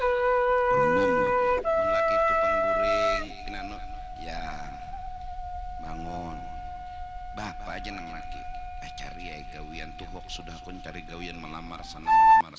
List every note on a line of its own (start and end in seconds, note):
0.00 1.60 B4
1.63 3.22 E5
3.22 12.02 F#5
12.05 12.41 A5